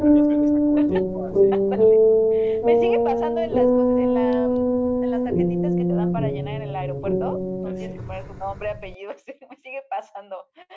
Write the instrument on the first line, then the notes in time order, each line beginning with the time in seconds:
tuba
0.00 D4
0.89 F#3
1.34 G3
1.76 A3
2.62 A#3
3.53 B3
5.32 F3
6.16 C#3
7.05 F#3